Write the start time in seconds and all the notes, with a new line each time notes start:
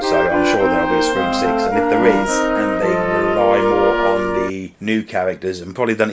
0.00 D#4 G4 C5 G5
0.30 D4 F4 B4
0.56 C4 D#4 C5
0.87 A#3
1.11 G#3 C4 F5
1.43 A3
1.70 A#3 D4 A#4
1.98 G3
2.25 C4 D#4 D#5
2.80 F3 F4 A4
3.36 A#3 A#4 D5